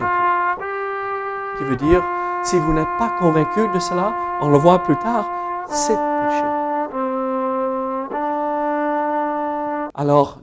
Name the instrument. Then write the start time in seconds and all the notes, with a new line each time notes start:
trombone
0.00 F4
0.60 G4
1.80 F4
5.69 D4
6.90 C4
8.12 D4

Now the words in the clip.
impur. Qui veut dire, si vous n'êtes pas convaincu de cela, on le voit plus tard, c'est péché. Alors